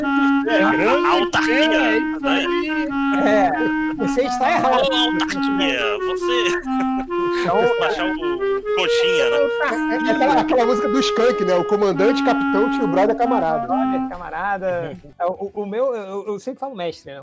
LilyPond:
\new Staff \with { instrumentName = "clarinet" } { \time 4/4 \tempo 4 = 136 cis'4 dis'4 f'4 dis'4~ | dis'4 cis'8 f'8 dis'8 cis'4. | dis'4 cis'8 b8 ais4 dis'4 | cis'4 gis'8 fis'8 f'4 c'4 |
f'4 ais'4 dis'8 f'8 g'8 gis'8 | ais'2 dis'2 | gis'2. cis'4~ | cis'2 c'8 ais8 c'4 | }